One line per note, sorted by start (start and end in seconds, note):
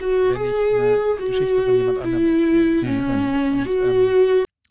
0.00 0.35 F#4
0.35 1.17 G#4
1.19 2.01 F#4
2.04 2.85 E4
2.85 3.65 C#4
3.65 4.45 F#4